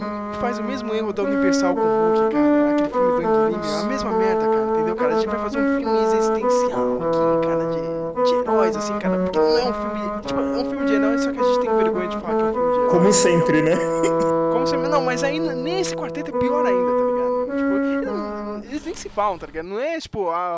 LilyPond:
\new Staff \with { instrumentName = "bassoon" } { \time 4/4 \tempo 4 = 103 gis2 cis'4 a4 | d'4 b8 a8 gis4 a4~ | a8 b16 a16 gis8 cis'8 a4 b8 b,8 | e2 b8 a8 gis8 fis8 |
dis8 gis4 cis4 cis'4 b8 | a8 gis8 a8 b2 e8~ | e1 | b2 cis'4 gis4 | }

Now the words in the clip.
faz o mesmo erro da Universal com o Hulk, cara. Aquele filme do Anguini, meu, a mesma merda, cara. Entendeu, cara? A gente vai fazer um filme existencial aqui, cara, de, de heróis, assim, cara. Porque não é um filme. Tipo, é um filme de heróis, só que a gente tem vergonha de falar que é um filme de heróis. Como entendeu? sempre, né? Como se. Não, mas n- nesse quarteto é pior ainda, tá ligado? Tipo, eles, nem se falam, tá ligado? Não é tipo,